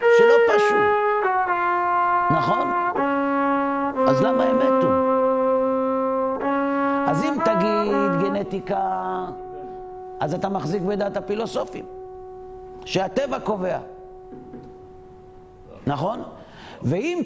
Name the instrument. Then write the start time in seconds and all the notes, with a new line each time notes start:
trombone
0.01 A#4
0.49 G#4
1.23 F#4
1.47 F4
2.96 C#4
3.94 C4
6.41 C#4
7.37 E4
7.89 C#4
8.38 F#4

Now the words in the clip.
שלא פשעו. נכון? אז למה הם מתו? אז אם תגיד גנטיקה, אז אתה מחזיק בדעת הפילוסופים, שהטבע קובע, נכון? ואם